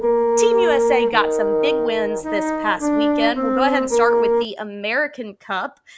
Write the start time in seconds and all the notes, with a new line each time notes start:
0.00 A#3
1.11 D#3
2.23 D#4
2.79 D4
3.34 C4
3.89 A#3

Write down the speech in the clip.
Team USA got some big wins this past weekend. We'll go ahead and start with the American Cup,